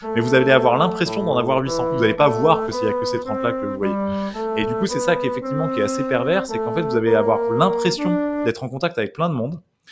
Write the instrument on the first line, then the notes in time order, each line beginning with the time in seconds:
bassoon
0.01 A3
1.04 A2
1.64 E3
2.16 A3
2.70 B3
3.24 C4
3.81 G3
4.32 A3
4.88 B3
5.40 C4
6.47 A3
7.05 A#3
7.96 D4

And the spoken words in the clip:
Mais vous allez avoir l'impression d'en avoir 800. Vous n'allez pas voir que s'il y a que ces 30-là que vous voyez. Et du coup, c'est ça qui est effectivement qui est assez pervers, c'est qu'en fait, vous allez avoir l'impression d'être en contact avec plein de monde,